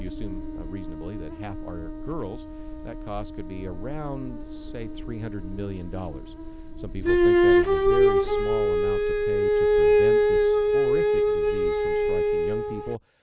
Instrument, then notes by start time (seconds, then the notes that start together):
viola
0.00 D#4
7.05 F4
7.65 G4
8.26 G#4